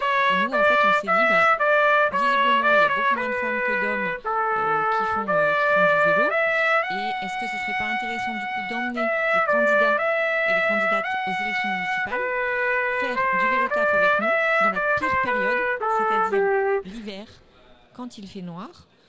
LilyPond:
\new Staff \with { instrumentName = "trumpet" } { \time 4/4 \tempo 4 = 114 cis''4 d''4 e''4 d''4 | cis''4 d''8 cis''8 b'2 | a'2 d''2 | e''4 fis''2.~ |
fis''4 e''4 d''4 e''4~ | e''4 fis''2 b'4~ | b'4 c''4 d''4 e''4 | d''8 c''8 b'4 a'4 g'4 | }